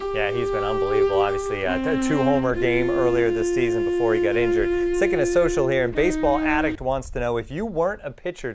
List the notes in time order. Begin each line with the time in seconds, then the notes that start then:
0.00 G4
1.66 C4
2.55 F4
5.94 D#4